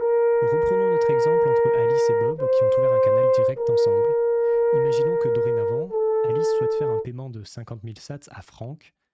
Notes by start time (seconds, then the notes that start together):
0.00 A#4
2.38 C5
3.56 A#4
5.90 A4